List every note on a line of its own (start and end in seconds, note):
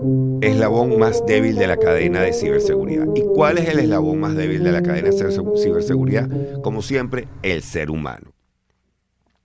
0.00 0.43 C3
0.43 0.65 C4
0.67 0.88 A#3
0.88 1.10 A3
1.10 1.30 A#3
1.30 1.52 C4
1.56 1.75 A#3
1.75 1.97 A3
2.00 2.17 F3
2.17 2.39 A#3
2.40 2.62 G#3
2.62 2.84 G3
2.86 3.06 D#3
3.06 3.25 G#3
3.25 3.47 G3
3.47 3.69 F3
3.72 4.58 D#3
4.58 5.01 F3
5.01 5.44 G3
5.44 5.87 G#3
5.87 6.30 C3
6.31 6.75 C#3